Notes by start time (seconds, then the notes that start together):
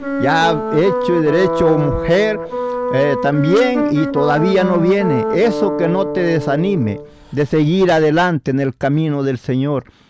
0.00 C#4
0.39 A3
0.81 B3
1.24 E3
2.49 B3
3.30 C#4
3.73 D4
3.93 C#4
4.13 B3
4.34 A3
4.56 G3
4.98 A3
5.39 D3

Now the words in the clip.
ya hecho y derecho o mujer eh, también y todavía no viene. Eso que no te desanime de seguir adelante en el camino del Señor.